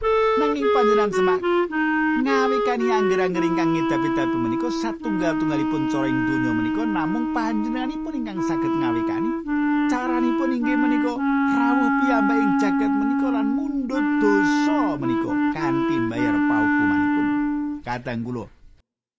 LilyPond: \new Staff \with { instrumentName = "clarinet" } { \time 4/4 \tempo 4 = 108 a'4 gis'4 fis'8 f'8 dis'4 | gis'4 fis'4 e'2~ | e'4 dis'2.~ | dis'2. e'4~ |
e'4 d'4 e'4 d'4 | cis'1~ | cis'4 d'2 e'8 d'8 | e'4 d'2. | }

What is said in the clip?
nanging panjenengan semak ngawikani angger-angger ingkang ngedapi-dapi menika satunggal-tunggalipun cara ing donya menika namung panjenenganipun ingkang saged ngawikani caranipun inggih menika rawuh piyambak ing jagat menika lan mundhut dosa menika kanthi mbayar paukumanipun. Kadang kula